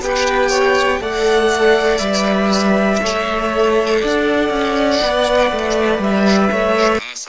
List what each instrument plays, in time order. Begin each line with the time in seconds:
0.00 cello B3, viola G4, violin B4 G5
0.49 violin C#5
1.00 cello A3, viola A4, violin D5 F#5
1.98 cello G3, viola B4, violin E5
3.02 cello A3, viola A4, violin C#5
4.01 cello D4, violin D5 F#5
4.49 cello C#4
5.01 cello B3, viola B4
5.51 cello A3
5.99 cello G3, violin E5
6.51 cello A3, violin C#5